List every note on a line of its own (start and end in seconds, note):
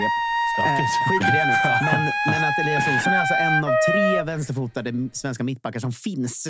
0.00 1.21 A#5
1.22 1.82 G5
1.82 3.03 G#5
3.03 3.63 G5
3.65 4.26 D#5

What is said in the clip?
Japp. Eh, Stökigt. skit i det nu. Men, men att Elias Olsson är alltså en av tre vänsterfotade svenska mittbackar som finns